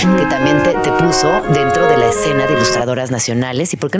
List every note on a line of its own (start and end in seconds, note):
0.00 0.36 C4
0.00 0.35 D#4
0.00 0.72 C5
0.00 0.71 G#5
0.40 0.74 D4
0.40 0.72 F4
0.71 1.42 D#4
0.71 1.42 F#4
0.71 1.07 A#4
0.71 1.42 F#5
1.08 1.42 C5
1.42 1.77 F4
1.42 2.47 G#4
1.42 2.12 C#5
1.42 2.14 F5
1.80 2.14 A#3
2.14 2.81 G#3
2.14 2.81 C5
2.14 2.81 D#5
2.47 2.81 F#4